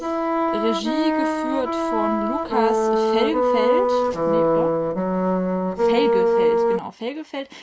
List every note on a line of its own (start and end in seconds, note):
0.00 0.82 E4
0.83 1.64 D#4
1.64 2.46 E4
2.50 3.31 A3
3.31 4.13 B3
4.13 4.94 E3
4.94 5.76 F#3
5.76 6.79 A#3